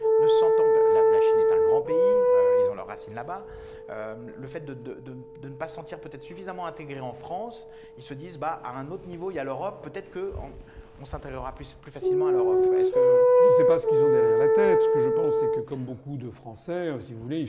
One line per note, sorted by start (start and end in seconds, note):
0.00 1.85 A4
1.85 2.74 B4
2.74 11.97 A4
12.01 12.92 F#4
12.92 13.83 B4
13.83 15.68 A4